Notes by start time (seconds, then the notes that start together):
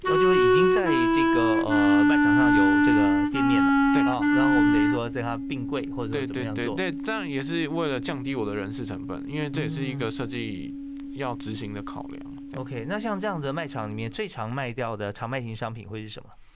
0.03 F#4
0.82 E4
1.67 D4
3.31 C#4
4.18 D4
4.98 C#4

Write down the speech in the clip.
那就已经在这个呃卖场上有这个店面了，对啊，然后我们等于说在它并柜或者怎么样做，对，这样也是为了降低我的人事成本，因为这也是一个设计要执行的考量。OK，那像这样的卖场里面最常卖掉的常卖型商品会是什么？